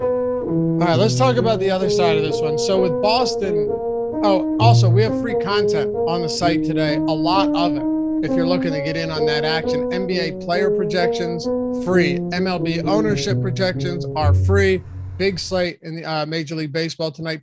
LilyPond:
\new Staff \with { instrumentName = "tuba" } { \time 4/4 \tempo 4 = 131 b4 e4 b,4 fis4 | gis4 ais4 b4 ais8 gis8 | ais4 dis'4 ais,4 c'8 ais8 | gis4 ais4 dis4 dis'4 |
d'4 dis'4 c'4 cis'4 | ais4 b4 fis4 gis4 | ais4 b4 f4 fis8 e8 | dis8 cis8 b,4 cis4 fis,4 | }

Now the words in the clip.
All right, let's talk about the other side of this one. So with Boston, oh, also we have free content on the site today, a lot of it. If you're looking to get in on that action, NBA player projections free. MLB ownership projections are free. Big slate in the uh, Major League Baseball tonight.